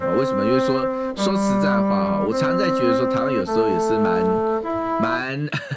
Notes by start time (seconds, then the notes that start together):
0.00 C4
1.16 G3
2.30 C4
3.46 A3
4.62 E4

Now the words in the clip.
为什么？因为说说实在话哈，我常常在觉得说，台湾有时候也是蛮蛮